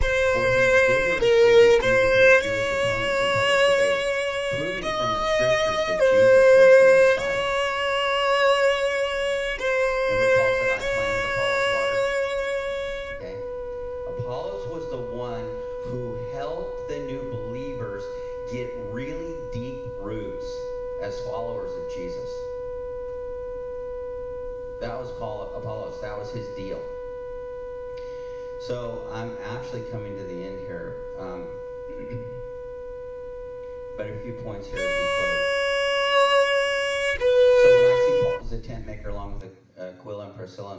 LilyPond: \new Staff \with { instrumentName = "violin" } { \time 4/4 \tempo 4 = 50 c''4 ais'8 c''8 cis''2 | dis''4 c''4 cis''2 | c''4 cis''2 b'4~ | b'1~ |
b'1~ | b'1~ | b'1~ | b'4 cis''2 b'4 | }